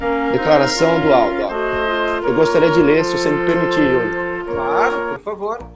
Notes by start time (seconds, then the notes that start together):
0.00 A#3 C#4 A#4 F5
0.35 C4 D#4
0.75 C#4 F4
1.47 A3 F#4 C5 D#5
1.86 F4
2.21 A#3 A#4 C#5
2.96 F3 A4 C5
4.45 A#3 A#4 C#5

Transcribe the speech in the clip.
Declaração do Aldo, ó. Que eu gostaria de ler, se você me permitir, Yuri. Claro, por favor.